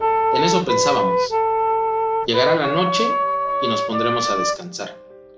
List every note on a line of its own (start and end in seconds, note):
0.00 0.63 A4
0.66 1.29 B4
1.29 2.26 A4
2.31 2.60 B4
2.60 3.91 C#5
3.91 4.56 D5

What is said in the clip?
En eso pensábamos. Llegará la noche y nos pondremos a descansar.